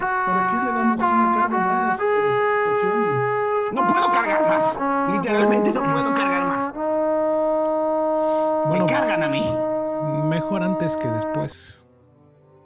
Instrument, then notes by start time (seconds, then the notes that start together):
trombone
0.00 F#4
1.00 F4
1.50 F#4
1.98 G#4
3.76 F4
4.24 D#4
4.77 C#4
5.25 G#3
5.76 C#4
6.73 D#4